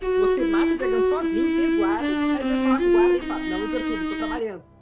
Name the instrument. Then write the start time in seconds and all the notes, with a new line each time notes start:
viola
0.01 F#4
0.39 E4
0.80 F#4
1.20 E4
1.99 D4
2.41 C4
2.79 F4
3.21 D#4